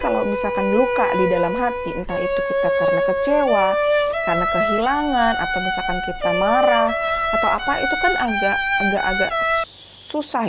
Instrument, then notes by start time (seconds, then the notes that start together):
violin
0.00 B4
2.09 C#5
3.46 D5
4.12 E5
4.84 F#5
6.21 D5
6.88 E5
7.58 F#5
8.27 G5
8.97 F#5
9.30 E5